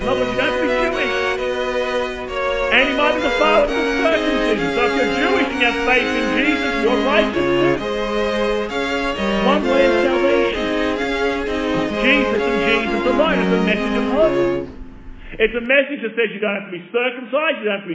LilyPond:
<<
  \new Staff \with { instrumentName = "violin" } { \time 4/4 \tempo 4 = 131 dis''4. e''8 fis''4 dis''4~ | dis''4 cis''4 dis''4 f''4 | fis''4 dis''4 f''2 | fis''2 f''4 dis''4 |
cis''4 dis''2 f''4 | dis''4 f''4 cis''4 dis''4 | f''4 dis''2 f''4~ | f''4 dis''2 cis''4 | }
  \new Staff \with { instrumentName = "violin" } { \time 4/4 b'2 cis''4 b'4~ | b'4 cis''4 b'2 | ais'4 gis'2. | ais'4 gis'2.~ |
gis'4 c''2 cis''4~ | cis''4 c''4 ais'4 gis'4~ | gis'2 c''4 cis''4 | f'4 ais'4 gis'2 | }
  \new Staff \with { instrumentName = "viola" } { \time 4/4 fis'1~ | fis'2. gis'4 | cis'4 dis'4 cis'2~ | cis'4 dis'4. cis'4 c'8 |
f'4 gis'2. | ais'4 f'2 dis'4 | cis'4 dis'4 gis'2 | cis'2 c'4 f'4 | }
  \new Staff \with { instrumentName = "cello" } { \time 4/4 b,4 b4 ais4 b4~ | b4 ais4 b4 ais8 gis8 | ais4 c'4 cis'4 c'4 | ais4 c'4 cis'4 gis4 |
cis4 gis2 cis'4 | g4 a4 ais4 c'4 | cis'4 c'4 gis4 cis'4 | ais8 gis8 fis4 gis4 cis4 | }
>>